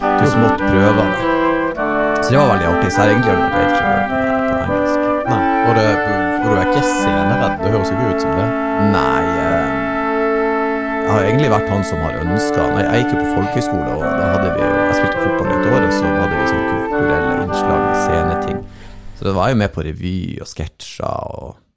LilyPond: <<
  \new Staff \with { instrumentName = "flute" } { \time 4/4 \tempo 4 = 103 g'8 a'8 b'4 c''4 d''4~ | d''4 g''4 f''4 e''4 | d''4 g''4 fis''2 | g''4 e''2.~ |
e''1~ | e''4 fis''2. | d''2 c''4 b'4 | a'2 g'2 | }
  \new Staff \with { instrumentName = "oboe" } { \time 4/4 d'4 g'2 fis'4 | g'1~ | g'4 a'2 b'4~ | b'4 a'2.~ |
a'1~ | a'1 | fis'4 g'4. a'4 g'8~ | g'4 fis'4 d'2 | }
  \new Staff \with { instrumentName = "clarinet" } { \time 4/4 b8 c'8 d'4 e'4 a4 | b8 c'8 d'8 c'8 d'8 b8 c'4 | d'4 e'4 d'2~ | d'4 cis'2.~ |
cis'1~ | cis'4 d'2. | a4 d'4 e'8 d'4. | e'4 d'8 c'8 b2 | }
  \new Staff \with { instrumentName = "bassoon" } { \time 4/4 g,4 g8 fis8 e4 d4 | g8 a8 b8 a8 b8 g8 c'4 | b4 cis'4 d'4 b4 | g4 a2.~ |
a1~ | a4 d2 d'4 | c'4 b4 e8 fis8 g4 | c4 d4 g,2 | }
>>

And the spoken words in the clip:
du smått prøver det. Så det var veldig artig. Så jeg har egentlig aldri vært redd for å gjøre det på, på engelsk. Nei. Og, det, og du er ikke sceneredd? Det høres jo ikke ut som det. Nei, eh, jeg har egentlig vært han som har ønska Jeg gikk jo på folkehøyskole, og da hadde vi jo Jeg spilte fotball i et år, og så hadde vi sånn kulturelle innslag med sceneting. Så da var jo med på revy og sketsjer og